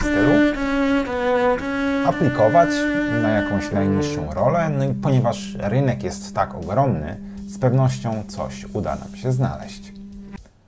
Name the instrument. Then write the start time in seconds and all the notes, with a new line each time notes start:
cello
0.02 D4
0.54 C#4
1.06 B3
1.59 C#4
2.11 D4
3.73 D3
4.26 G3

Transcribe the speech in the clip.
stylu, aplikować na jakąś najniższą rolę, no i ponieważ rynek jest tak ogromny, z pewnością coś uda nam się znaleźć.